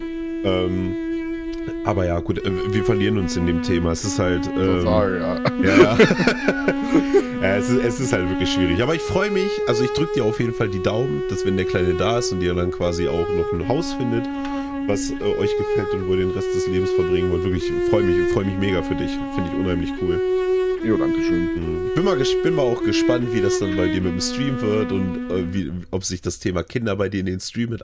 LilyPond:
\new Staff \with { instrumentName = "viola" } { \time 4/4 \tempo 4 = 75 e'2. fis'4 | b4 cis'4 b2 | cis'4 b4 cis'4 gis'4~ | gis'4 fis'2. |
gis'4 cis'2 gis'4 | fis'2 f'4 cis'4~ | cis'4 fis'4 e'4 fis'4~ | fis'8 e'8 fis'8 dis'8 b2 | }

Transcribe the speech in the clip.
Ähm, aber ja, gut, äh, wir verlieren uns in dem Thema. Es ist halt. Ähm, Total, ja. Ja, ja es, ist, es ist halt wirklich schwierig. Aber ich freue mich, also ich drücke dir auf jeden Fall die Daumen, dass wenn der Kleine da ist und ihr dann quasi auch noch ein Haus findet, was äh, euch gefällt und wo ihr den Rest des Lebens verbringen wollt. Wirklich, freue mich, freu mich mega für dich. Finde ich unheimlich cool. Jo, danke schön. Hm. Ich bin mal, bin mal auch gespannt, wie das dann bei dir mit dem Stream wird und äh, wie, ob sich das Thema Kinder bei dir in den Stream mit